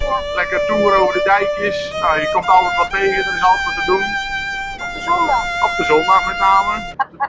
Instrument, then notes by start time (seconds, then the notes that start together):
violin
0.00 D5
1.91 D#5
2.42 F5
2.90 G5
4.78 F5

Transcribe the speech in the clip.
lekker toeren over de dijkjes. Nou, je komt altijd wat tegen, er is altijd wat te doen. op de zondag. Op de zondag met name.